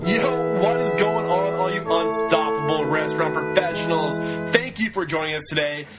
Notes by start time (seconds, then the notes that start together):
0.00 E3 B3 G#4 E5
1.82 A3 E4 C#5
2.75 D#3 F#4 B4
3.67 E3 G#3 E4